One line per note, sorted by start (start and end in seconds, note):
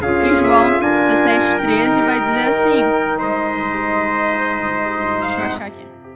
0.00 0.80 C#4
0.00 1.59 F4
0.00 0.81 G#4
0.00 0.41 F5
0.43 0.81 E5
0.80 1.60 D4
0.80 3.18 A#4
0.80 1.58 G#5
1.58 5.58 D#4
1.58 3.18 G5
1.64 2.41 D#4
2.41 3.21 D#3
3.18 5.59 G#3
3.18 5.58 C5
3.18 5.21 D#5
5.21 5.37 F5
5.37 5.57 F#5